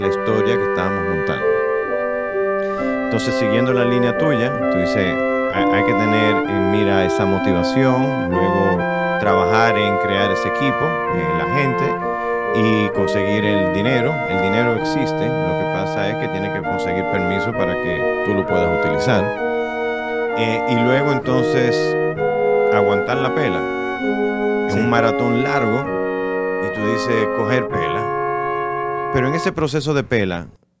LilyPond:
<<
  \new Staff \with { instrumentName = "trumpet" } { \time 4/4 \tempo 4 = 65 d''2. e''4 | d''4 e''4 f''4 g''4~ | g''4 a''8 g''8 f''4 d''4 | c''4 d''4 dis''4 f''4 |
g''2 f''4 dis''4 | f''8 fis''16 gis''16 fis''4 f''4 dis''4 | f''4 fis''2 f''4 | dis''2 cis''2 | }
  \new Staff \with { instrumentName = "horn" } { \time 4/4 b'4. c''8 d''4. c''8 | b'8 d''4 c''8 b'8 a'8 g'4 | c''2.~ c''8 ais'8~ | ais'8 a'8 ais'2.~ |
ais'2~ ais'8 gis'8 fis'4 | b'4 ais'4. gis'8 fis'4 | gis'4 fis'4 gis'2 | ais'4 gis'2. | }
  \new Staff \with { instrumentName = "trombone" } { \time 4/4 g'1~ | g'2 f'4 e'4~ | e'4 f'8 e'8 f'2~ | f'2 dis'4. d'8 |
dis'2 d'4 dis'4~ | dis'2 d'4 ais4 | b4 cis'4 gis4 cis'4~ | cis'4 c'4 f'2 | }
  \new Staff \with { instrumentName = "tuba" } { \time 4/4 g4. a8 b8 g8 c'4 | g8 b8 c'4 d'4 e'4 | c'4 f4 a4 ais4 | f4 ais8 gis8 g8 dis8 ais4 |
dis2 ais4 b8 ais8 | gis4 ais2 dis4 | gis4 ais4 c'4 cis'4 | fis4 gis4 cis2 | }
>>